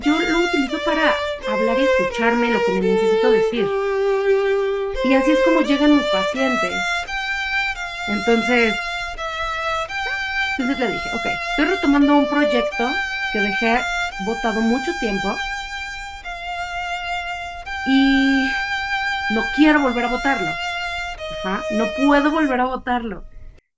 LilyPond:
\new Staff \with { instrumentName = "violin" } { \time 4/4 \tempo 4 = 85 f''4 d''4 c''4 ais'4 | a'4 g'2 c''4 | d''4 e''8 f''8 g''4 f''4~ | f''4 e''4 g''4 f''4~ |
f''4 d''4 g''4. f''8 | g''2. f''4~ | f''4 g''2. | f''2 dis''2 | }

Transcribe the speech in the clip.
yo lo utilizo para hablar y escucharme lo que me necesito decir. Y así es como llegan mis pacientes. Entonces, entonces le dije, ok, estoy retomando un proyecto que dejé botado mucho tiempo y no quiero volver a votarlo. No puedo volver a votarlo